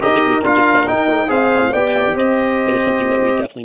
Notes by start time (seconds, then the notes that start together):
0.00 D#4 G4 A#4 D#5
0.43 D4 F4 F5
0.87 D#4 G5
1.27 C4 G#4 C5 F5
1.72 B3 G4 D5 G5
2.15 C4 C5 D#5